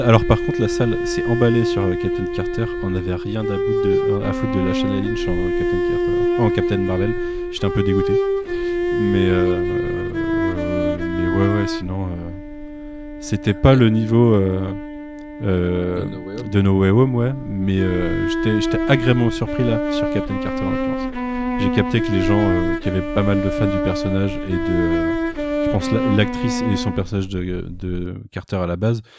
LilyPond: \new Staff \with { instrumentName = "viola" } { \time 4/4 \tempo 4 = 71 f'1 | g'4 c'4 f'2~ | f'4 g'4 f'2 | e'8 d'8 e'4 d'2~ |
d'1~ | d'4 e'2 d'4 | c'4 b4 e'4 d'4~ | d'4 e'4 d'8 c'8 b4 | }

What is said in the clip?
Alors, par contre, la salle s'est emballée sur euh, Captain Carter. On n'avait rien à, bout de, à foutre de la Shanna Lynch en Captain Carter, en Captain Marvel. J'étais un peu dégoûté. Mais, euh, euh, mais ouais, ouais, sinon, euh, c'était pas le niveau. Euh, De No Way Home. de No Way Home, ouais. Mais euh, j'étais j'étais agréablement surpris là, sur Captain Carter en l'occurrence. J'ai capté que les gens, euh, qui avaient pas mal de fans du personnage et de. euh, je pense la- l'actrice et son personnage de, de Carter à la base,